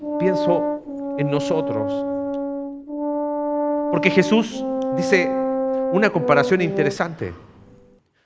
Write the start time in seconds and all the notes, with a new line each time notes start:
0.00 D4
0.86 C#4
2.87 D4
4.50 C4
6.13 B3
6.56 G3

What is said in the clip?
pienso en nosotros. Porque Jesús dice una comparación interesante.